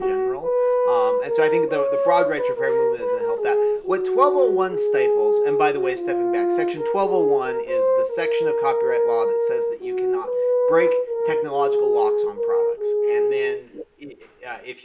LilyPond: \new Staff \with { instrumentName = "horn" } { \time 4/4 \tempo 4 = 141 fis'4 b'2 ais'4 | cis''4. b'8 ais'4 b'8 ais'8 | gis'4 fis'2 gis'4~ | gis'4. fis'8 f'2 |
ais'8 gis'4 ais'8 c''4 ais'4~ | ais'2. fis'4 | b'2 ais'4 gis'4~ | gis'4 ais'4 gis'2 | }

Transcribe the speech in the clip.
general. Um, and so I think the, the broad right to repair movement is going to help that. What 1201 stifles, and by the way, stepping back, Section 1201 is the section of copyright law that says that you cannot break technological locks on products. And then uh, if